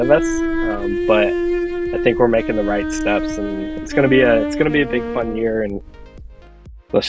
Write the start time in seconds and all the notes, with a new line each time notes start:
0.00 E4
0.79 F4
2.35 D#4
3.90 D4
4.68 A#3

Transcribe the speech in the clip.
of us, um, but I think we're making the right steps, and it's gonna be a it's gonna be a big fun year, and let's